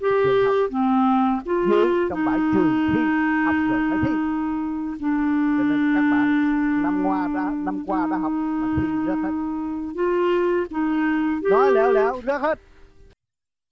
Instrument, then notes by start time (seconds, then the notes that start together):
clarinet
0.00 G4
0.69 C4
1.45 F4
2.11 D#4
4.99 D4
7.85 D#4
9.94 F4
10.70 D#4
11.41 G4